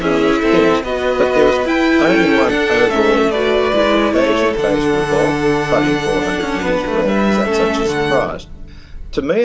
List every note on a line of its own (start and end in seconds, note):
0.00 0.42 C#4
0.00 0.83 E4
0.00 0.40 G#4
0.00 0.83 E5
0.40 0.83 C4
0.40 0.81 A4
0.83 1.65 B3
0.83 1.65 F#4
0.83 2.05 B4
0.83 1.67 D#5
1.65 2.06 E4
1.65 2.47 E4
1.65 2.48 G5
2.05 2.49 C#4
2.05 3.29 A4
2.47 2.88 D4
2.47 2.89 D4
2.47 2.89 F#5
2.89 3.72 A3
2.89 3.31 C#4
2.89 3.30 E5
3.30 3.73 F#4
3.30 4.14 B4
3.30 4.12 D5
3.73 4.12 G#3
3.73 4.56 E4
4.12 4.53 A3
4.12 6.61 A4
4.12 4.54 C#5
4.56 6.21 D3
4.56 7.46 D4
4.56 7.06 F#5
6.21 6.41 D4
6.41 6.61 C#4
6.61 6.82 B3
6.61 7.44 B4
6.86 7.04 A3
7.04 7.46 G3
7.04 7.88 E5
7.44 7.85 A3
7.44 7.86 C#4
7.44 8.27 A4
7.85 8.26 D3
7.85 8.27 A3
7.85 8.29 F#5